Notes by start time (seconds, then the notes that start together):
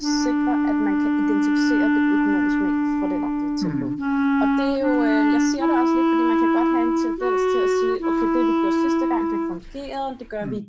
0.00 D4
3.97 C#4
4.79 D4
5.57 E4
7.17 F#4
7.99 E4